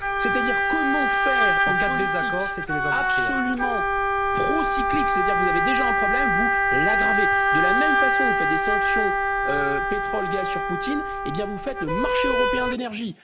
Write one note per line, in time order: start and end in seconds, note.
0.00 2.67 G4
2.67 3.57 F#4
3.57 11.86 G4
11.87 12.75 B4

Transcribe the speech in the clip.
C'est-à-dire comment faire en cas de désaccord, c'était les industriels. Absolument procyclique, c'est-à-dire vous avez déjà un problème, vous l'aggravez. De la même façon que vous faites des sanctions euh, pétrole, gaz sur Poutine, eh bien vous faites le marché européen d'énergie.